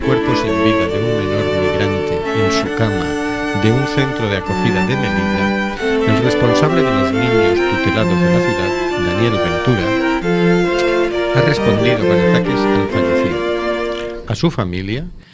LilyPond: <<
  \new Staff \with { instrumentName = "violin" } { \time 4/4 \tempo 4 = 135 a'8 b'8 cis''4 d''2~ | d''4 e''4 fis''2~ | fis''2 a''4 g''4~ | g''4 fis''8 e''8 d''4 e''4 |
f''4 g''4 a''2~ | a''4 g''2 f''4~ | f''4 d''4 dis''8 d''8 c''4 | ais'4 c''4 d''2 | }
  \new Staff \with { instrumentName = "violin" } { \time 4/4 e'4 a'2.~ | a'1~ | a'2. b'4~ | b'4 a'4. g'4. |
a'4 ais'8 c''2~ c''8 | d''2 c''8 ais'8 a'4 | c''4 ais'4. g'8 a'4 | g'4 f'2. | }
  \new Staff \with { instrumentName = "viola" } { \time 4/4 cis'8 d'8 e'4 fis'2~ | fis'4 cis'4 d'2~ | d'1~ | d'4 c'4 d'4 c'4~ |
c'8 f'4 e'8 f'2~ | f'2 e'4 f'4~ | f'2 ais4 f'8 dis'8 | d'4 c'4 ais2 | }
  \new Staff \with { instrumentName = "cello" } { \time 4/4 a2 d2~ | d4 a4 d'2~ | d'2 fis4 g4~ | g4 a4 b4 c'4 |
a4 c'4 f4 f'8 e'8 | d'8 c'8 ais4 c'4 f4 | a4 ais4 g8 dis8 f4 | g4 a4 ais2 | }
>>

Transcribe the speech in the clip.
cuerpo sin vida de un menor migrante en su cama de un centro de acogida de Melilla, el responsable de los niños tutelados de la ciudad, Daniel Ventura, ha respondido con ataques al fallecido, a su familia